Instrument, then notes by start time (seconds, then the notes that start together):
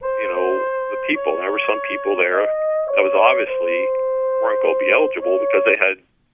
horn
0.01 C5
1.14 C#5
2.31 D#5
2.87 C#5
3.46 C5
5.19 C#5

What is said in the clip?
you know the people. There were some people there that was obviously weren't going to be eligible because they had